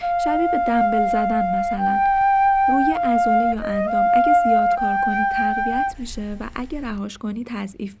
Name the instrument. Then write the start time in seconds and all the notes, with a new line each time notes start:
flute
0.00 F5
1.77 G5
2.93 F5
3.59 D#5
3.87 F5
4.76 G5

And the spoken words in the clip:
شبیه به دنبل زدن مثلا. روی عضله یا اندام اگه زیاد کار کنی تقویت میشه و اگه رهاش کنی تضعیف